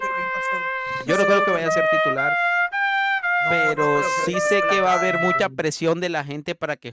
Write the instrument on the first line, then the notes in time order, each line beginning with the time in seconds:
trumpet
0.00 C5
1.08 D5
1.65 D#5
2.16 F5
2.71 G5
3.22 F5
3.76 C5
4.33 D5
4.89 E5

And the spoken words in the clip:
que Reynoso. estoy Yo no creo que vaya a ser titular, No, pero sí sé que va a haber mucha presión de la gente para que